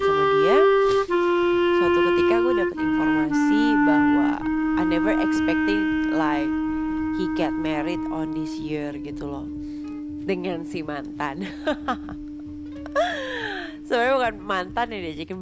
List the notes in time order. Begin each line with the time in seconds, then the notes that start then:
0.00 G4
1.08 F4
2.73 D#4
3.27 D4
4.38 D#4
8.73 D4